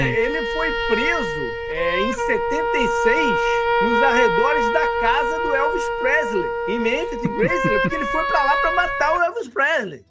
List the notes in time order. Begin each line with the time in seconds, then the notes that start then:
0.00 A#4
1.75 C5
2.17 A#4
7.47 C5
7.89 C#5